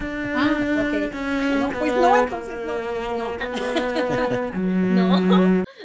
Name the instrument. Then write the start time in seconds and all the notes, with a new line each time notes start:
cello
0.00 D4
1.13 C#4
1.73 B3
2.27 A#3
3.39 B3
4.53 F#3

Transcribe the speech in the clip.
Ah, ok. No, pues no, entonces no, no. No.